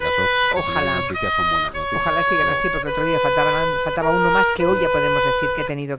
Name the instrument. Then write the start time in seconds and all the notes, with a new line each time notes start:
oboe
0.00 B4
0.55 C#5
1.13 D#5
1.73 C#5
2.85 B4
4.01 A#4
4.58 B4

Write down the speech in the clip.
caso que si no hay Ojalá. noticias son buenas noticias. Ojalá sigan así, porque el otro día faltaban, faltaba uno más que hoy ya podemos decir que ha tenido